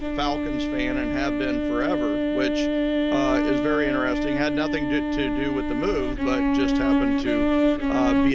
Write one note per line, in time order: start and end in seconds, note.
0.00 6.16 D4
6.17 7.24 C#4
7.25 7.79 D4
7.80 8.32 C#4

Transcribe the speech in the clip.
Falcons fan and have been forever, which uh, is very interesting. Had nothing to, to, do with the move, but just happened to uh, be